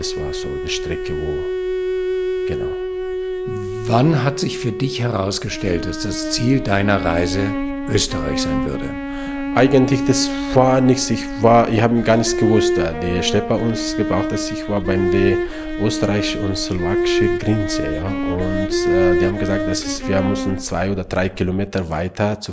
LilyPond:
\new Staff \with { instrumentName = "viola" } { \time 4/4 \tempo 4 = 93 fis'1~ | fis'1~ | fis'8 dis'2 cis'4.~ | cis'8 c'4 cis'2~ cis'8~ |
cis'2~ cis'8 dis'8 f'4 | ais4 dis'2 f'4 | dis'2 f'4 dis'4 | cis'8 dis'8 f'4 dis'8. cis'16 c'4 | }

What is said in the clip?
Das war so die Strecke, wo genau. Wann hat sich für dich herausgestellt, dass das Ziel deiner Reise Österreich sein würde? Eigentlich das war nichts. Ich war, ich habe gar nichts gewusst. Die Schlepper uns gebraucht, dass ich war beim der österreichische und slowakische Grenze, ja. Und äh, die haben gesagt, dass es, wir müssen zwei oder drei Kilometer weiter zu